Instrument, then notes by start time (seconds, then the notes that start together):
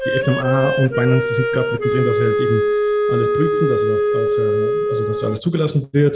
clarinet
0.00 C5
0.22 C#5
0.42 C5
0.90 A#4
1.79 G#4